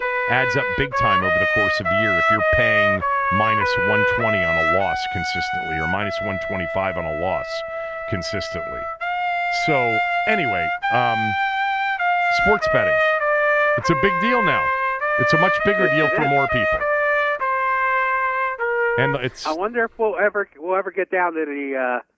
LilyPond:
\new Staff \with { instrumentName = "trumpet" } { \time 4/4 \tempo 4 = 100 b'4. cis''8 dis''4 e''4 | dis''4 cis''4 b'4 e''4 | fis''2 e''2~ | e''2. f''4~ |
f''2 g''2 | f''4 dis''4 d''4 c''4~ | c''4 d''4 dis''4 f''8 dis''8 | d''4 c''2 ais'4 | }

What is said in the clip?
adds up big time over the course of a year if you're paying minus 120 on a loss consistently or minus 125 on a loss consistently. So, anyway, um, sports betting. It's a big deal now. It's a much bigger Yes, deal for is. more people. And it's I wonder if we'll ever we'll ever get down to the uh,